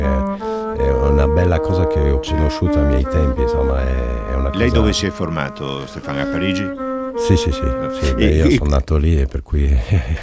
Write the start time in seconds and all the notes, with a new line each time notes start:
0.00 G3
0.39 A3
0.76 A#3
1.52 D#3
2.25 D#4
2.64 D4
3.03 C4
3.35 A#3
3.76 G#3
6.02 C#4
6.76 C4
7.13 A#3
7.49 C4